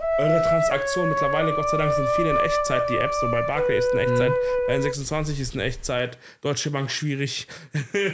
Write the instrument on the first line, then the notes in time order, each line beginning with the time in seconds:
flute
0.00 E5
0.70 C#5
1.39 D5
3.55 B4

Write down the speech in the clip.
eure Transaktionen. Mittlerweile, Gott sei Dank, sind viele in Echtzeit, die Apps. So bei Barclay ist in Echtzeit, Mhm. bei N26 ist in Echtzeit, Deutsche Bank schwierig.